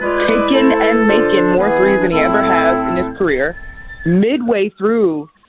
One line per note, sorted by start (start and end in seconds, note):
0.00 0.51 G#3
0.00 0.27 F4
0.00 0.51 B4
0.00 0.54 D5
0.29 1.06 E4
0.51 1.04 A3
0.51 1.57 A4
0.51 0.79 C5
0.79 1.05 B4
1.06 1.59 D3
1.06 1.32 F4
1.06 1.56 C5
1.32 1.58 D4
1.56 2.10 E3
1.56 1.82 B3
1.56 2.10 G#4
1.56 2.09 B4
1.82 1.95 C4
1.96 2.09 D4
2.10 3.15 A2
2.10 3.17 C4
2.10 3.15 E4
2.10 3.16 A4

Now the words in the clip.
taken and making more threes than he ever has in his career. Midway through